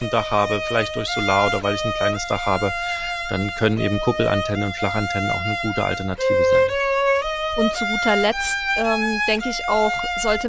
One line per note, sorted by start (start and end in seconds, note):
0.00 1.06 D#5
1.06 1.60 F5
1.63 2.15 D#5
2.15 3.75 F5
3.77 4.54 D#5
4.54 6.15 F5
6.18 6.68 C5
6.68 7.22 C#5
7.22 7.74 D#5
7.74 8.28 F5
8.31 8.84 G5
8.84 9.37 G#5
9.40 10.47 F5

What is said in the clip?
dem Dach habe, vielleicht durch Solar oder weil ich ein kleines Dach habe, dann können eben Kuppelantennen und Flachantennen auch eine gute Alternative sein. Und zu guter Letzt ähm, denke ich auch, sollte